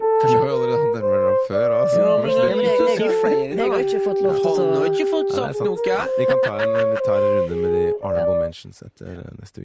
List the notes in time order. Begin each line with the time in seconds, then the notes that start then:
0.00 A4
0.49 A#4
0.99 C5
1.51 D5
2.25 C5
2.50 B4
2.97 A4
3.50 G4
5.50 G#4
5.75 A#4
6.02 C5
6.50 C#5
6.98 C5
7.47 G#4
8.01 D5